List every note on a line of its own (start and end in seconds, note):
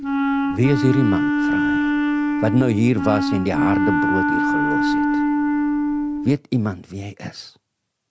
0.00 0.58 C#4
0.60 2.91 D4
2.92 3.49 C#4
3.50 6.36 D4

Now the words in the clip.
Wie is hierdie man, vra hy, wat nou hier was en die harde brood hier gelos het? Weet iemand wie hy is?